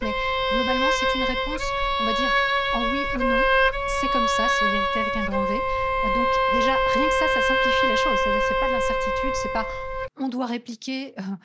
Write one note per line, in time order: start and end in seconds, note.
0.01 1.59 C5
1.59 3.18 C#5
3.19 3.72 C5
3.72 5.31 C#5
5.31 10.08 C5